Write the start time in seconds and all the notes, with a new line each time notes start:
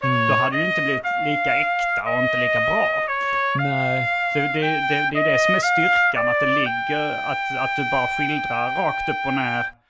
0.01 C#5
0.51 D#5
1.03 F5
2.05 D#5
3.07 C#5
3.58 F5
4.61 G5
5.14 D#5
5.62 F5
6.15 D5
6.65 G5